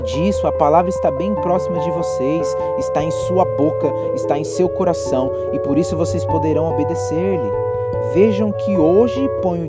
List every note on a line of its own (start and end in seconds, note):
0.00 4.50 C5
4.51 6.50 C#5
6.50 8.49 B4
8.49 9.49 C#5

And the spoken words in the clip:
disso, a palavra está bem próxima de vocês, está em sua boca, está em seu coração, e por isso vocês poderão obedecer-lhe. Vejam que hoje ponho